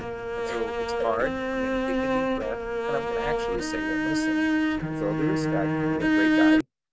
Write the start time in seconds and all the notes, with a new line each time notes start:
0.00 A#3
1.22 C4
2.41 A#3
3.59 D#4
4.81 D#3
6.01 D#4